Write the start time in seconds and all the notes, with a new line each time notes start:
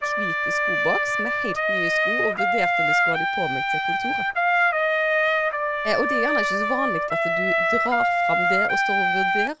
0.01 D5
1.55 D#5
2.37 F5
3.14 G5
4.35 F5
4.72 D#5
5.52 D5
7.09 E5
7.91 F5
8.69 G5